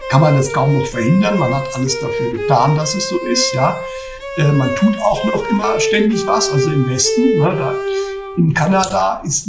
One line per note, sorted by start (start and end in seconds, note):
0.00 0.44 C5
0.44 0.91 A#4
0.92 1.86 C5
1.87 2.34 A#4
2.36 2.57 G#4
2.57 2.80 A#4
2.80 4.19 C5
4.19 5.13 C#5
5.15 5.38 C5
5.38 5.61 A#4
5.62 6.09 A4
6.11 7.03 G4
7.03 7.50 A4
7.51 8.45 G4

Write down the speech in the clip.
kann man das kaum noch verhindern. Man hat alles dafür getan, dass es so ist. Ja, äh, man tut auch noch immer ständig was. Also im Westen, ne, da, in Kanada ist